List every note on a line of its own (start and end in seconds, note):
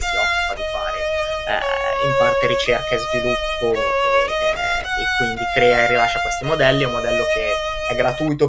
0.01 0.55 F5
0.56 1.61 D#5
1.61 2.66 C#5
2.66 3.73 D#5
3.75 4.27 C#5
4.27 4.54 D#5
4.56 4.82 F5
4.84 5.36 F#5
5.36 6.42 F5
6.42 8.29 D#5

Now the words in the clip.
si occupa di fare eh, in parte ricerca e sviluppo e, eh, e, quindi crea e rilascia questi modelli. È un modello che è gratuito